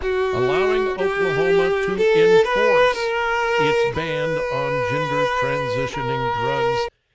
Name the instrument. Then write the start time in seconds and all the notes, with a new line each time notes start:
violin
0.02 F#4
0.98 G4
1.97 A4
2.44 B4
2.93 A#4
3.93 B4
5.92 A#4